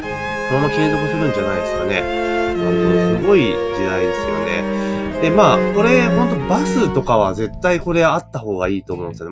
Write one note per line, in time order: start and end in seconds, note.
0.00 1.93 G#3
0.00 1.60 G#4
0.00 2.57 C5
0.00 1.25 G#5
1.25 1.89 D#5
1.63 1.94 F#4
1.94 2.55 A3
1.94 4.49 F4
1.94 2.54 F5
2.54 3.19 F3
2.54 3.21 A4
2.54 3.18 D#5
3.21 4.16 A#3
3.21 5.12 A#4
3.21 5.12 C#5
4.16 4.47 G#3
4.47 5.11 G3
4.47 5.75 D#4
5.12 5.42 G#3
5.12 6.71 G#4
5.12 5.74 C5
5.42 5.74 F#3
5.74 6.39 F3
5.74 7.02 C#4
5.74 6.37 C#5
6.40 7.04 F#3
6.40 7.04 A#4
6.75 7.07 F#4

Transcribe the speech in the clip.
このまま継続するんじゃないですかね。なるほど。すごい時代ですよね。で、まあ、これ、ほんとバスとかは絶対これあった方がいいと思うんですよね。